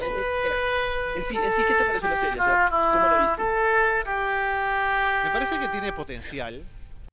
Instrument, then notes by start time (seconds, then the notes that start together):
oboe
0.00 B4
1.34 A4
2.01 G4
2.38 F4
2.70 E4
3.37 A4
4.05 G4